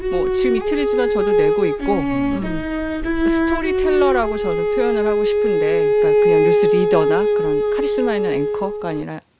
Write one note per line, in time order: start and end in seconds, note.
0.00 0.60 F#4
0.60 1.79 G#4
1.79 2.39 C#4
2.43 3.03 D#4
3.03 3.63 E4
3.63 4.21 F#4
4.21 9.01 G#4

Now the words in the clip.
뭐 지금 이틀이지만 저도 내고 있고 음. storyteller라고 저는 표현을 하고 싶은데 그러니까 그냥 뉴스 reader나 그런 카리스마 있는 앵커가 아니라